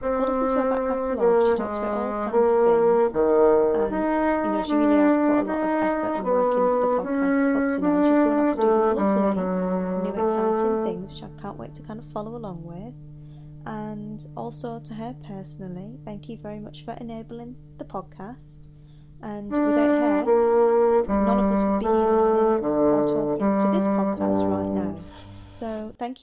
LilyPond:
\new Staff \with { instrumentName = "bassoon" } { \time 4/4 \tempo 4 = 77 c'4. ais8 gis4 ais4 | dis4 dis'4 d'4 dis'4 | b4 cis'4 d'4 a8 g8 | fis4 a4 d2~ |
d1~ | d1~ | d4 d'4 ais4 g4 | a4 d4 g4 g,4 | }